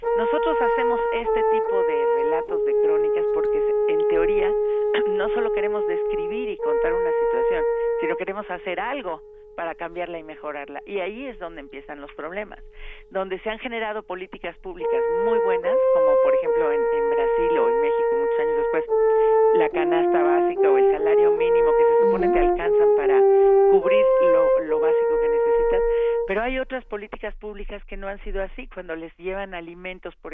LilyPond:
\new Staff \with { instrumentName = "horn" } { \time 4/4 \tempo 4 = 73 ais'4. a'8 ais'4 gis'4~ | gis'1 | ais'2 gis'2~ | gis'1~ |
gis'2 ais'4 c''4 | ais'2. a'4 | f'4 g'8 gis'8 ais'4 f'8 gis'8 | g'4 c''4 ais'2 | }